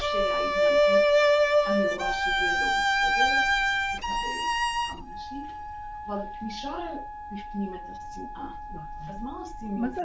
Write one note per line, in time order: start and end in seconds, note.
0.00 1.99 D5
1.99 3.99 G5
4.01 5.00 A#5
5.00 9.99 G#5